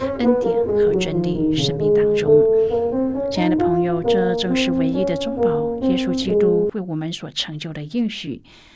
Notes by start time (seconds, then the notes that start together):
0.00 C#4
0.24 B3
0.44 A#3
0.67 G#3
0.92 F#3
1.12 F3
1.34 D#3
1.57 C#3
1.78 G#3
2.25 A3
2.70 A#3
2.91 C4
3.14 C#4
3.36 D#4
3.58 F4
4.04 A#3
4.48 C4
4.93 C#4
5.37 A#3
5.81 C4
6.28 G#3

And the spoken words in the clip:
恩典和真理生命当中。亲爱的朋友，这正是唯一的中保——耶稣基督为我们所成就的应许。